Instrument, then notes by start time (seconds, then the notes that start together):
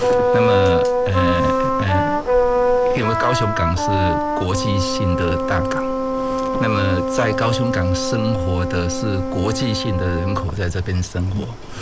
trombone
0.00 B3
1.12 C4
1.86 D4
2.25 B3
3.01 E4
3.76 D4
4.48 C4